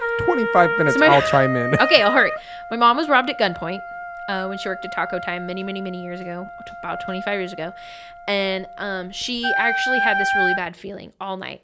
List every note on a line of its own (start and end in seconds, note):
0.00 1.18 A#4
1.18 2.35 D#5
2.36 9.42 F5
9.42 10.60 G5